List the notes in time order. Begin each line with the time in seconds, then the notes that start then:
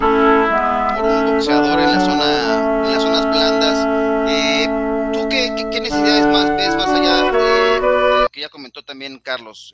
0.00 A3 C#4 E4 A4
0.48 G#3 B3 E5
0.94 A3 C#4 A4
1.44 D3 D4 F#5
1.69 E3
1.92 F#3
2.16 D3
2.36 A3 C#4
2.42 E5
5.87 D3 D4 F#5
6.62 E4
6.81 D4 F#4
7.08 B4
7.30 A#3 C#5 E5
7.78 B3 B4 D5